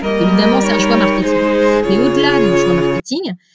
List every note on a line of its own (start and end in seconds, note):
0.00 1.22 G3
0.00 0.63 A#3
0.00 1.21 A#4
0.00 0.62 D#5
0.62 1.83 D#4
0.62 1.22 C#5
1.22 1.84 G#3
1.22 3.00 G#4
1.22 1.82 C5
1.82 3.00 C#3
1.82 3.00 F4
1.82 3.00 C#5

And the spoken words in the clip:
Donc évidemment, c'est un choix marketing. Mais au-delà du choix marketing,